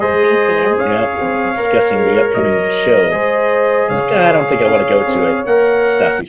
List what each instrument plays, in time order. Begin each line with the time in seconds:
0.00 tuba G#3, trombone G#4, horn C5, trumpet D#5
0.77 tuba C#4, horn C#5, trumpet F5
1.19 tuba C4
1.56 tuba A#3, trombone A#4
1.93 tuba G#3
2.33 tuba F#3, trumpet D#5
3.11 tuba G#3, trombone G#4, horn C5
3.89 tuba C#3, horn C#5, trumpet F5
4.66 tuba C#4
5.06 tuba C4
5.45 tuba A#3, trombone A#4, trumpet F#5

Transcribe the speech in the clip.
with the B team. Yep, discussing the upcoming show. And like, "Ah, I don't think I want to go to it, Stassi